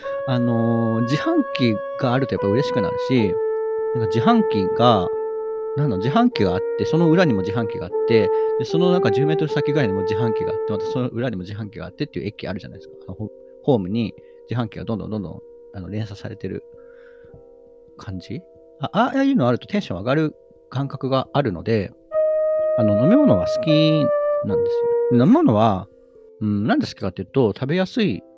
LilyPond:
\new Staff \with { instrumentName = "horn" } { \time 4/4 \tempo 4 = 76 cis''2. b'4 | a'1 | ais'2 a'4 g'4 | a'2 ais'2~ |
ais'1~ | ais'1~ | ais'1 | dis''2 d''4 ais'4 | }